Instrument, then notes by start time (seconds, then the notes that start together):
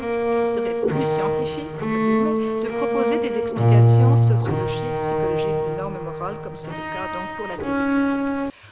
double bass
0.00 A#3
0.90 D#3
1.80 A3
2.70 A#3
3.57 A#2
4.48 D#3
6.70 D#4
7.61 C#4